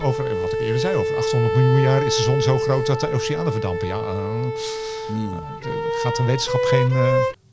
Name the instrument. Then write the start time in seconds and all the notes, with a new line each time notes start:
violin
0.00 A4
5.62 A#4
6.46 B4
6.89 C5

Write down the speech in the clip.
Over wat ik eerder zei, over 800 miljoen jaar is de zon zo groot dat de oceanen verdampen. Ja, uh, hmm. uh, de, gaat de wetenschap geen